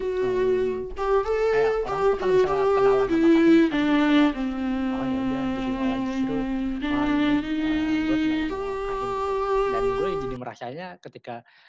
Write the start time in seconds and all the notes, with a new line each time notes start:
0.00 F#4
0.97 G4
1.24 A4
1.87 G4
2.20 F#4
2.46 G4
3.08 E4
3.71 D4
4.33 C4
6.81 D4
7.43 D#4
8.49 G4